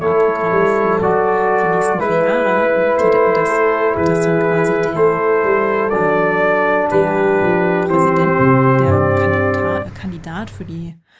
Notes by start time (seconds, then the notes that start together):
0.00 A3 E4 A4 C#5
0.51 G3
1.00 F#3 F#4 D5
1.98 G#3 E4 B4
2.97 A3 C5
3.47 A4
3.93 E3 G#4 B4
4.94 A3 A4 C5
5.43 G3
5.89 F#3 D4 D5
6.90 G3 G4 B4
7.41 F3
7.86 E3 C4 C5
8.39 C3
8.85 G2 D5